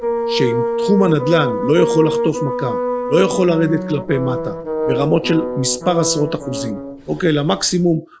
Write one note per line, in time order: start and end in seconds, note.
0.00 1.15 A#3
1.16 1.74 B3
1.74 2.31 A#3
2.31 3.46 B3
3.46 4.04 F#3
4.06 4.63 E3
4.63 5.20 D#3
5.20 5.77 B2
5.79 6.37 E3
6.38 6.95 C#3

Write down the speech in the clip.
שאם תחום הנדל"ן לא יכול לחטוף מכה, לא יכול לרדת כלפי מטה, ברמות של מספר עשרות אחוזים, אוקיי, למקסימום